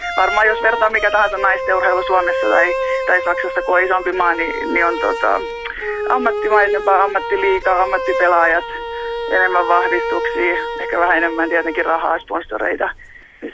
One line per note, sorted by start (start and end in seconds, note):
0.00 0.44 F5
0.44 0.90 A#4
0.95 1.36 D#5
1.36 4.12 C5
4.12 5.73 A#4
5.79 7.15 G#4
7.15 7.61 A#4
7.62 8.53 C5
8.53 12.22 A#4